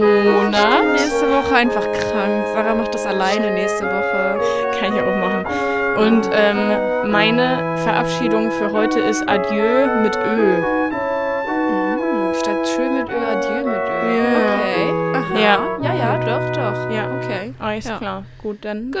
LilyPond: <<
  \new Staff \with { instrumentName = "trumpet" } { \time 4/4 \tempo 4 = 110 dis''4 f''4 g''4 gis''4~ | gis''2 dis''4 f''4 | cis''4 dis''4 f''4 fis''4~ | fis''4 gis''2. |
fis''4 e''4 fis''4 gis''4 | a''2 gis''2 | fis''4 e''4 dis''4 cis''4~ | cis''4 b'2. | }
  \new Staff \with { instrumentName = "horn" } { \time 4/4 b'8 ais'8 gis'4 ais'4 c''4~ | c''2. cis''4~ | cis''4 b'8 ais'8 gis'4 a'4 | b'1~ |
b'4 cis''4 dis''8 cis''8 b'4 | cis''4 b'2. | cis''2 b'2 | ais'4 fis'2. | }
  \new Staff \with { instrumentName = "trombone" } { \time 4/4 gis'8 fis'8 f'8 dis'8 cis'4 dis'4~ | dis'2 gis'2~ | gis'8 fis'4. cis'2 | dis'4 e'2. |
fis'4 gis'8 a'4. gis'8 fis'8 | e'4 fis'4 e'2 | cis'4 fis'2 gis'4 | fis'8 e'8 dis'2. | }
  \new Staff \with { instrumentName = "tuba" } { \time 4/4 gis4 cis'8 c'8 ais4 gis4~ | gis2. cis'4 | ais4 b4 cis'4 fis4 | b4 e2 e'4 |
dis'4 cis'4 b4 e'8 dis'8 | cis'4 dis'4 e'2 | ais2 b4 e4 | fis4 b,2. | }
>>